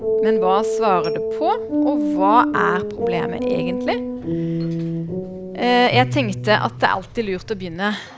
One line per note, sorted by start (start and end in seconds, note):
0.00 1.69 A3
1.69 2.52 D4
2.52 2.94 G#3
2.98 3.38 A#3
3.38 4.22 B3
4.23 5.07 E3
5.10 5.91 F#3
5.91 6.76 B2